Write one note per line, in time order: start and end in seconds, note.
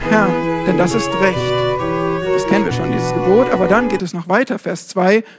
0.00 0.65 E3
0.00 0.42 B3
0.00 1.10 G#4
0.00 0.89 B4
0.42 1.31 E4
0.65 0.87 D3
0.89 1.33 C#3
0.89 1.32 C#5
1.10 1.31 A#4
1.31 1.78 B2
1.31 1.78 F#4
1.31 2.19 B4
1.31 1.76 D5
1.78 2.21 E3
1.78 2.21 G4
1.78 2.68 C#5
2.21 2.65 F#3
2.21 2.43 F#4
2.21 2.66 A#4
2.45 2.67 E4
2.66 3.58 B2
2.66 4.00 D4
2.66 3.76 F#4
2.66 4.00 B4
3.59 4.00 B3
3.76 3.98 G#4